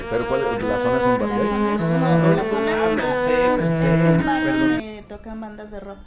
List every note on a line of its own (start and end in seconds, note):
0.00 0.60 A#3
0.61 1.20 B3
1.20 1.79 G#3
1.79 2.38 E3
2.38 2.98 A3
3.00 3.59 B3
3.59 4.19 E3
4.21 4.80 D#4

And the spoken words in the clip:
¿Pero cuál? ¿La zona es un bar La gay? zona es, No. no, No, no la es un- zona ah, una- pensé, es un, pensé, es un bar perdón. donde tocan bandas de rock.